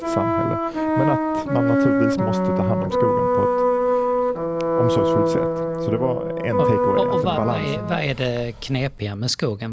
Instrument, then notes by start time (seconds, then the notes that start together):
bassoon
0.00 E4
0.73 D#4
1.45 C#4
2.16 F#3
2.89 B3
4.34 E3
6.49 B3
7.26 G#3